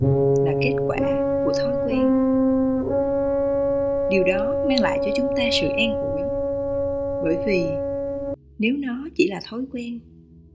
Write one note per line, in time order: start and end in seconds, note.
0.00 0.96 C#3
0.97 1.90 C#4
1.90 2.85 C4
2.87 8.34 C#4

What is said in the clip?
là kết quả của thói quen. Điều đó mang lại cho chúng ta sự an ủi. Bởi vì nếu nó chỉ là thói quen,